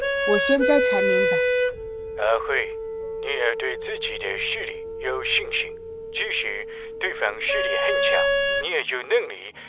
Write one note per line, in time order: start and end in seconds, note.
0.00 0.58 C#5
0.59 1.70 B4
1.70 7.47 A4
7.48 8.63 C#5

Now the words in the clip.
我现在才明白。阿慧，你要对自己的实力有信心，即使对方实力很强，你也有能力